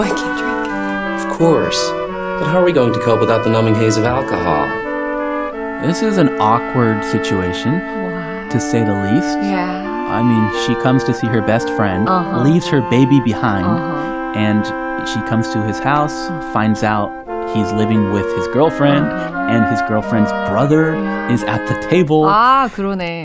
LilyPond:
<<
  \new Staff \with { instrumentName = "flute" } { \time 4/4 \tempo 4 = 87 b'4. cis''8 d''4 cis''4 | d''4 e''4 cis''4 d''4 | e''1~ | e''16 fis''2 a''4 g''8.~ |
g''2~ g''16 a''4 g''8.~ | g''1~ | g''4 f''4 cis''4 dis''4 | f''4 dis''4 cis''4 c''4 | }
  \new Staff \with { instrumentName = "oboe" } { \time 4/4 fis'4 g'4 b'4 ais'4 | b'2 a'4. gis'8 | a'1~ | a'2~ a'16 d''4.~ d''16~ |
d''16 c''2.~ c''8.~ | c''1~ | c''2 ais'4 gis'8 fis'8 | f'4 ais'4 gis'8 g'8 gis'4 | }
  \new Staff \with { instrumentName = "clarinet" } { \time 4/4 d'4. e'8 fis'2~ | fis'4 e'2 d'4 | cis'1~ | cis'16 d'2 f'4.~ f'16~ |
f'16 e'8 d'8 e'4 f'4 e'8.~ | e'1~ | e'4 f'2 dis'4 | cis'4 ais4 dis'2 | }
  \new Staff \with { instrumentName = "bassoon" } { \time 4/4 b8 a8 g4 fis8 e8 fis4 | b4 gis4 a4 b4 | a1~ | a16 d'2. ais8.~ |
ais16 c'8 ais8 a8 g8 f4 c'8.~ | c'1~ | c'4 a4 ais4 c'4 | cis'4 g4 dis4 gis4 | }
>>